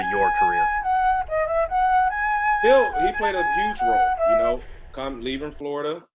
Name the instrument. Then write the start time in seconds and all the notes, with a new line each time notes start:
flute
0.00 G#5
0.82 F#5
1.28 D#5
1.47 E5
1.68 F#5
2.09 G#5
2.91 F#5
3.13 G#5
3.21 A5
3.33 G#5
3.77 F#5
4.17 E5